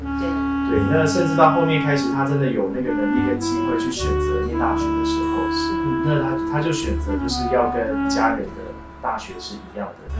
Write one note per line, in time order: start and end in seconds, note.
0.00 2.80 C#4
2.83 3.37 D4
3.37 3.93 E4
3.96 4.49 F#4
4.49 7.01 E4
7.05 7.16 D4
7.16 7.28 C#4
7.28 7.84 B3
7.84 8.40 C#4